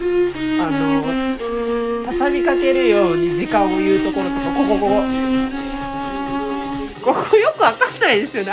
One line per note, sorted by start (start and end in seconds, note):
0.00 0.33 F4
0.34 0.67 D#4
0.67 1.02 C#4
1.03 1.37 C4
1.39 2.08 A#3
2.10 3.44 F4
3.44 4.13 D#4
4.13 4.82 C#4
4.85 5.50 C4
5.50 6.88 C#4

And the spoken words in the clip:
あの、畳みかけるように時間を言うところとか、ここ、ここ。ここよくわかんないですよね。